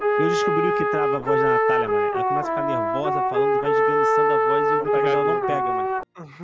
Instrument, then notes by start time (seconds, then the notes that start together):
trombone
0.00 G#4
1.25 A4
1.86 G#4
2.14 F#4
2.43 E4
3.03 F#4
3.33 G#4
3.63 A4
4.84 G#4
5.42 F#4